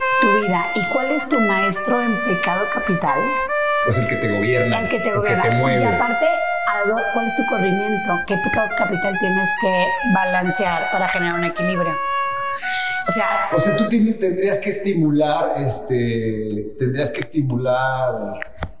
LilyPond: \new Staff \with { instrumentName = "trumpet" } { \time 4/4 \tempo 4 = 138 c''4 f''2 e''4 | d''2. c''4 | d''4 e''2. | f''1 |
g''2. gis''4 | f''8 fis''8 gis''4 ais''4 gis''4 | fis''2 e''8 dis''8 cis''4~ | cis''4 fis''4 e''4 dis''4 | }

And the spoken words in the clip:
tu vida. ¿Y cuál es tu maestro en pecado capital? Pues el que te gobierna. El que te gobierna. te mueve. Y aparte, ¿cuál es tu corrimiento? ¿Qué pecado capital tienes que balancear para generar un equilibrio? O sea, o sea, tú tendrías que estimular, este, tendrías que estimular